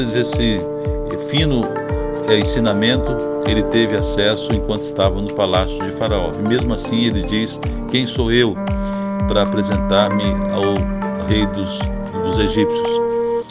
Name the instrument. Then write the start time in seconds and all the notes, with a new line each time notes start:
bassoon
0.00 D3
8.53 G3
12.11 A3
12.53 A#3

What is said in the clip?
esse fino, é, ensinamento ele teve acesso enquanto estava no palácio de Faraó. E mesmo assim ele diz: Quem sou eu para apresentar-me ao rei dos, dos egípcios?